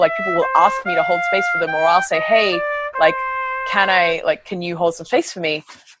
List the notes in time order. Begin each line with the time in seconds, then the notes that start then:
0.00 E5
0.41 C5
0.85 F5
1.66 G5
2.12 D#5
2.51 D5
2.94 C5